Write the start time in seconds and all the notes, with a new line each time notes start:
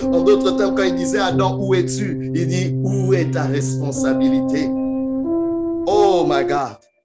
0.00 C4
1.30 C3
3.94 C4
5.24 E4
5.92 F4